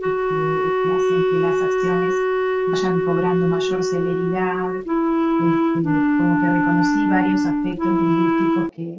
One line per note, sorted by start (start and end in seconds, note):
0.00 4.84 F#4
4.84 5.81 E4
5.81 7.75 D4
7.76 8.69 E4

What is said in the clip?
este, que hacen que las acciones vayan cobrando mayor celeridad. Este, como que reconocí varios aspectos lingüísticos que